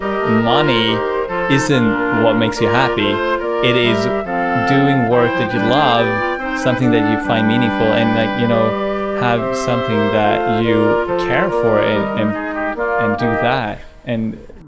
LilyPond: <<
  \new Staff \with { instrumentName = "flute" } { \time 4/4 \tempo 4 = 141 dis''4 d''8 c''2~ c''8 | ais'2 d''4 c''4 | d''4 e''4 f''2 | g''1 |
fis''4 g''2. | d''2 e''2 | f''4 d''4 c''4 d''4 | dis''2 d''4 dis''4 | }
  \new Staff \with { instrumentName = "oboe" } { \time 4/4 ais'2. a'4 | f'2 ais'4 c''4 | ais'2 a'2 | c''4 b'8 c''8 d''4 c''8 b'8 |
a'4 b'2.~ | b'2 c''2~ | c''4 ais'4 a'4 ais'4~ | ais'4 gis'8 g'8 f'4 g'4 | }
  \new Staff \with { instrumentName = "clarinet" } { \time 4/4 g'4 f'4 g'4 f'8 dis'8 | d'2 f'2~ | f'4 g'4 c'2 | e'4 d'4 g'8 f'8 dis'4 |
d'1 | g'1 | f'1 | g'16 dis16 dis'4. ais2 | }
  \new Staff \with { instrumentName = "bassoon" } { \time 4/4 g8 a8 ais4 dis4 f4 | ais,2 ais4 a4 | ais4 g4 f2 | e8 f8 g8 a8 b4 c'4 |
d'4 g2.~ | g2 c'4~ c'16 ais8. | a4 ais4 f4 ais8 gis8 | g4 gis4 ais4 dis4 | }
>>